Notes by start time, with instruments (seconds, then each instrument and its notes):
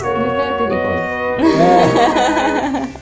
0.00 tuba A#3, trombone F#4, trumpet C#5, horn C#5
0.69 tuba B3, trumpet D#5
1.07 horn B4
1.41 tuba G3, trombone D#4, horn A#4, trumpet C#5
2.10 tuba G#3, horn G#4, trumpet B4